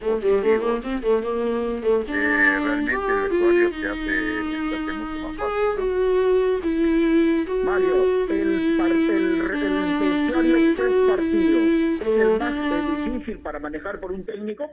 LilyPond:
\new Staff \with { instrumentName = "viola" } { \time 4/4 \tempo 4 = 145 a8 g8 a8 ais8 c'8 a8 ais4~ | ais8 a8 d'2 g'4 | f'4 dis'2.~ | dis'4 gis'4 fis'2 |
e'2 fis'2 | e'2. d'4~ | d'4 e'4 fis'4 e'4~ | e'4 a4 d'2 | }